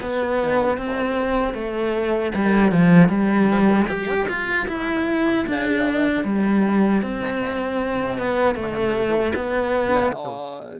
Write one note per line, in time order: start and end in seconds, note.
0.00 0.78 B3
0.78 1.53 C4
1.53 2.32 A3
2.34 2.71 G3
2.71 3.09 F3
3.09 3.86 G3
3.88 4.27 G4
4.28 4.67 F4
4.68 5.45 E4
5.47 6.24 D4
6.24 7.02 G3
7.02 8.17 C4
8.17 8.55 B3
8.55 9.33 A3
9.35 10.13 B3